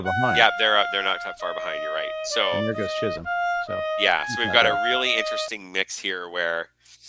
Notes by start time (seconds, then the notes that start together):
0.04 F#5
0.45 F5
1.39 D#5
2.30 D5
2.73 D#5
3.24 F5
3.66 D#5
4.16 G#5
4.58 F5
5.03 D#5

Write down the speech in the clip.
far behind. Yeah, they're uh, they're not that far behind. You're right. So and there goes Chisholm. So Yeah, so we've got a really interesting mix here where